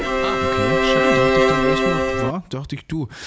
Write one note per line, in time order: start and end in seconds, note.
0.00 2.30 C4
0.00 2.30 G4
0.00 2.30 C5
0.00 2.29 E5